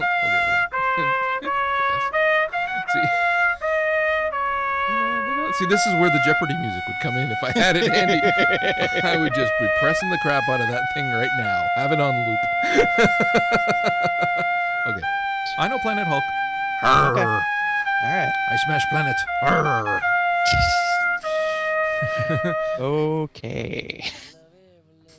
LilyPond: \new Staff \with { instrumentName = "trumpet" } { \time 4/4 \tempo 4 = 84 f''4 c''4 cis''4 dis''8 f''16 fis''16 | f''4 dis''4 cis''2 | f''4 fis''2 f''4 | fis''4 dis''4 gis''4 fis''4 |
f''1~ | f''4 g''2. | gis''4 g''2 f''8 g''16 gis''16 | f''4.~ f''16 dis''2~ dis''16 | }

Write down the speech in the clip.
Okay. Hold on. Test. See. La, la, la. See, this is where the Jeopardy music would come in if I had it handy. I would just be pressing the crap out of that thing right now. Have it on loop. okay. I know Planet Hulk. Arr. All right. I smash planet. Okay.